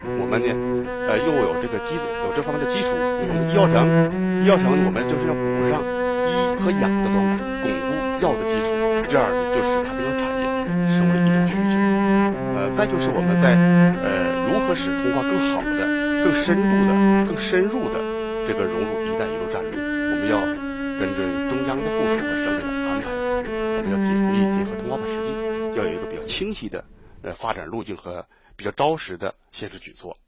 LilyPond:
\new Staff \with { instrumentName = "cello" } { \time 4/4 \tempo 4 = 73 b,4 b4 ais4 b4 | e4 fis4 b,4 b4 | g4 c'4 a4 b4 | c'4 f4 g4 c4 |
f4 c'4 cis'4 d'4 | g4 a2. | d'4 cis'4. a8 d'8 cis'8 | b8 a8 g4 a2 | }